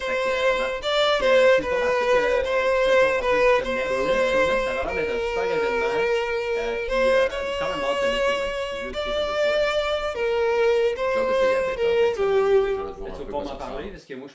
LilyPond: \new Staff \with { instrumentName = "violin" } { \time 4/4 \tempo 4 = 148 c''2 d''4 c''4 | b'2 c''2 | b'4 c''2. | ais'1~ |
ais'4 c''4 cis''2~ | cis''2 d''2~ | d''4 ais'2 c''4~ | c''4 ais'4 g'2 | }